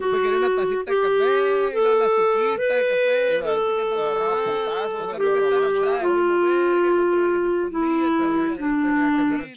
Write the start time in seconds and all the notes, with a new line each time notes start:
0.00 F#4
0.86 G4
1.72 A4
2.58 B4
3.44 A4
5.17 G4
6.00 F4
7.71 E4
8.57 D4